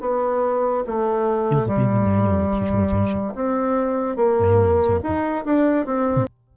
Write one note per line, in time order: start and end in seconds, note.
0.00 0.83 B3
0.86 1.67 A3
1.67 3.33 G3
3.34 4.16 C4
4.16 4.99 A#3
5.02 5.44 D#4
5.45 5.85 D4
5.85 6.27 C4